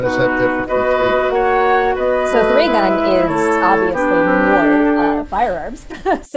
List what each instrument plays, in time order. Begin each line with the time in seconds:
0.00 bassoon B2, clarinet D#4, oboe F#4, flute B4
0.66 bassoon B3, clarinet F#4, oboe B4, flute D#5
1.29 bassoon A#3, oboe C#5, flute F#5
1.94 bassoon B3, oboe B4, flute D#5
2.30 bassoon A3
2.63 bassoon G#3, clarinet E4, flute E5
3.27 bassoon A3, oboe A4, flute C#5
3.92 bassoon B3, clarinet D4, oboe G4, flute B4
4.25 bassoon C4
4.60 bassoon D4, flute A4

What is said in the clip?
does that differ from three gun? So three gun is obviously more uh, firearms. so